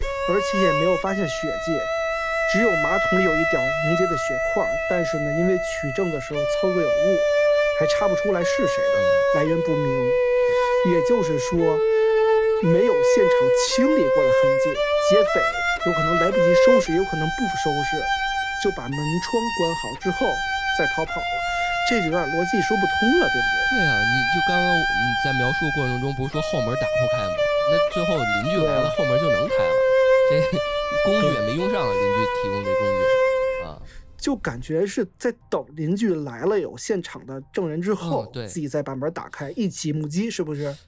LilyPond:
\new Staff \with { instrumentName = "violin" } { \time 4/4 \tempo 4 = 57 cis''4 e''2.~ | e''2 d''2 | cis''4 b'2 a'4 | b'4 c''4 d''8 e''16 f''16 e''8 c''8 |
g''2 ais''4 g''4 | f''4 g''2.~ | g''4 dis''4 d''8 dis''16 f''16 dis''8 d''8 | c''4 d''4 b'4 c''4 | }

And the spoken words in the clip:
而且也没有发现血迹，只有马桶里有一点凝结的血块，但是呢，因为取证的时候操作有误。还查不出来是谁的，来源不明。是，也就是说，没有现场清理过的痕迹。劫匪有可能来不及收拾，也有可能不收拾，就把门窗关好之后再逃跑了。这就有点逻辑说不通了，对不对？对啊，你就刚刚你在描述过程中不是说后门打不开吗？那最后邻居来了，后门就能开了。这工具也没用上，邻居提供这工具啊。就感觉是在等邻居来了，有现场的证人之后，对，自己再把门打开，一起目击，是不是？